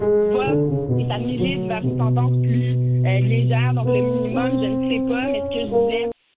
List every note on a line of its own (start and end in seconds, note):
0.00 0.44 G#3
0.46 0.68 D3
0.68 0.88 C#3
0.88 1.33 B2
1.39 1.83 F#3
1.83 3.85 B2
3.85 4.30 B3
4.33 5.22 C4
5.22 5.68 C#4
5.71 6.12 A#3